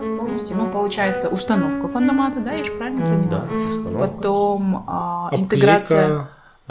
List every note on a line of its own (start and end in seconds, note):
0.00 0.25 A3
0.26 0.51 G#3
0.51 1.01 F#3
1.01 1.50 B3
1.50 1.98 C#4
1.98 2.48 D4
2.50 2.97 G#3
2.97 3.47 E3
3.49 3.99 A3